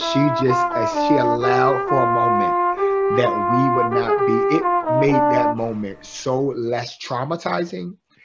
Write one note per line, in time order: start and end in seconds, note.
0.00 0.46 E4
0.49 0.71 F4
0.71 0.93 E4
0.93 1.39 D4
1.41 1.87 G4
1.87 2.77 F4
2.77 3.23 G4
3.23 3.91 F4
3.91 4.02 G4
4.07 4.17 G#4
4.17 4.62 G4
4.62 4.84 F4
4.84 5.07 D#4
5.10 5.56 D4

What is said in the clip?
She just as she allowed for a moment that we would not be it made that moment so less traumatizing